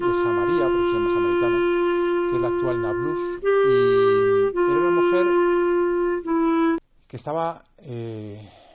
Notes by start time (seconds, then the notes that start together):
0.00 F4
3.42 G4
4.53 F4
6.23 E4